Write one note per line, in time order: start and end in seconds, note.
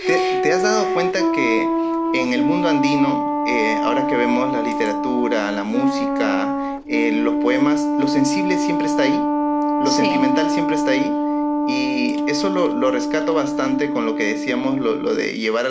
0.00 1.13 F#4
1.13 2.26 E4
2.28 5.66 D4
5.66 6.79 C#4
6.82 15.30 D4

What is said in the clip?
¿Te, te has dado cuenta que en el mundo andino, eh, ahora que vemos la literatura, la música, eh, los poemas, lo sensible siempre está ahí, lo sí. sentimental siempre está ahí? Y eso lo, lo, rescato bastante con lo que decíamos, lo, lo, de llevar a